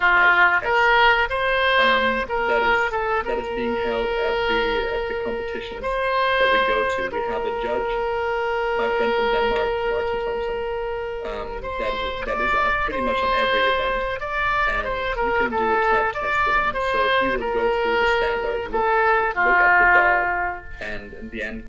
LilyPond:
\new Staff \with { instrumentName = "oboe" } { \time 4/4 \tempo 4 = 93 f'4 ais'4 c''4. ais'8~ | ais'8 a'8 ais'2.~ | ais'4 c''2 ais'4~ | ais'1~ |
ais'2 c''4 d''4 | c''2 d''4 c''8 ais'8 | a'4 d''4 c''4 ais'4~ | ais'4 a'4 f'2 | }